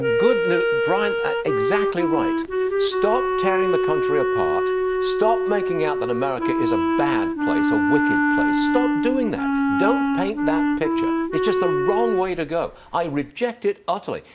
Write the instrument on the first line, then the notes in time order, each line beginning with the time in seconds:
clarinet
0.00 A#4
1.44 G4
1.95 E4
2.48 F#4
2.70 G4
2.89 F#4
6.38 E4
7.35 D4
9.32 C#4
10.32 D4
10.80 E4
11.28 F#4